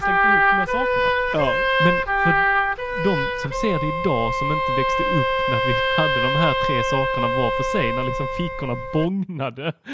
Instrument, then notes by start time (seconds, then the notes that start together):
oboe
0.00 G4
0.67 B4
1.37 C5
2.06 G4
2.77 B4
3.50 C5